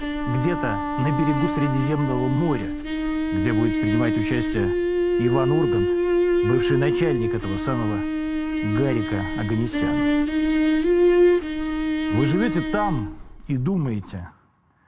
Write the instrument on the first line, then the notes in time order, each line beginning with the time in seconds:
viola
0.00 D4
2.84 D#4
4.54 F4
7.41 D#4
9.72 D4
10.27 D#4
10.83 F4
11.41 D#4